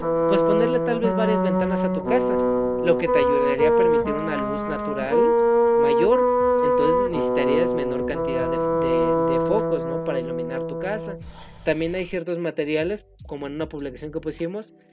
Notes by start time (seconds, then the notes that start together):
0.00 E3
1.01 F#3
2.02 B2
3.05 B3
3.57 A#3
4.03 G#3
5.10 A#3
6.09 B3
7.11 B2
8.12 E3